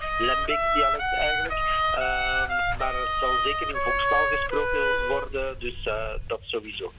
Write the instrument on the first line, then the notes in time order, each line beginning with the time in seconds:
oboe
0.00 D#5
0.48 E5
0.98 F#5
1.49 D#5
1.99 F#5
2.48 F5
2.79 D#5
3.73 C#5
4.50 B4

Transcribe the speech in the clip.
Lembeeks dialect eigenlijk. Ehm, maar het zal zeker in volkstaal gesproken worden. Dus eh, dat sowieso.